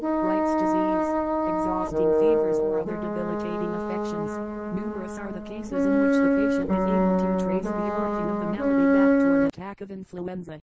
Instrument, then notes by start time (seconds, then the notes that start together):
bassoon
0.00 D#4
1.90 D#3
2.84 G#3
5.69 C#4
6.68 F#3
7.62 G#3
8.57 C#4